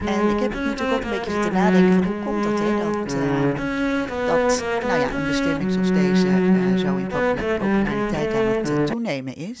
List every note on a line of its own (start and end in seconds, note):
0.00 0.51 G#3
0.53 0.77 C#4
0.77 1.02 C4
1.02 1.26 A#3
1.26 1.51 G#3
1.51 2.02 F#3
2.04 3.06 G#3
3.06 3.57 C#3
3.57 4.08 C#4
4.08 4.59 B3
4.59 4.82 A#3
4.82 5.07 B3
5.11 5.60 C#4
5.60 7.10 F#3
7.10 7.35 B3
7.39 7.60 A3
7.60 7.86 G3
7.88 8.13 G#3
8.16 8.64 A3
8.64 8.90 D3